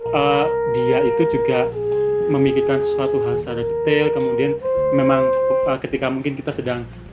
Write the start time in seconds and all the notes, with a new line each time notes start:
0.00 A#4
1.72 G#4
3.46 A#4
4.61 C5